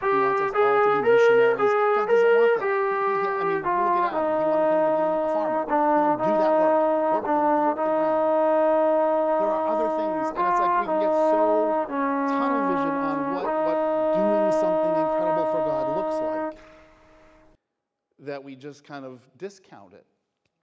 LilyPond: \new Staff \with { instrumentName = "trombone" } { \time 4/4 \tempo 4 = 116 g'4 gis'4 ais'4 gis'4 | ais'4 g'2 f'4 | dis'2. d'4 | dis'2 d'4 dis'4~ |
dis'1 | f'4 dis'2 cis'4~ | cis'2 dis'2~ | dis'1 | }